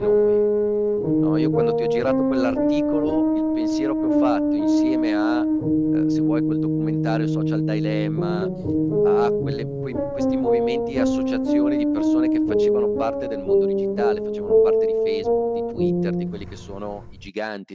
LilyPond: \new Staff \with { instrumentName = "tuba" } { \time 4/4 \tempo 4 = 118 gis2 dis4 ais4 | c'4 d'4 dis'2 | d'4 dis'2 dis4~ | dis1 |
f8 fis8 dis8 gis4 cis4 cis'8 | c'8 ais4 c'4 d'4 dis'8~ | dis'8 gis4 cis'4 g4 gis8~ | gis8 a4. ais4 f4 | }